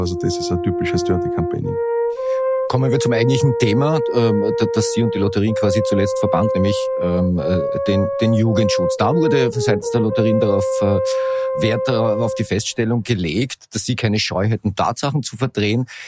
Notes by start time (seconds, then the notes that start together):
0.00 F4
1.63 A#4
2.15 C5
2.72 A#4
5.45 C5
7.35 C#5
8.44 C5
8.98 A#4
9.52 G#4
9.82 A#4
10.08 C5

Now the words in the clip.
Also das ist ein typisches Dirty Campaigning. Kommen wir zum eigentlichen Thema, ähm, das Sie und die Lotterien quasi zuletzt verband, nämlich ähm, äh, den, den Jugendschutz. Da wurde seitens der Lotterien darauf äh, Wert auf die Feststellung gelegt, dass sie keine Scheu hätten, Tatsachen zu verdrehen.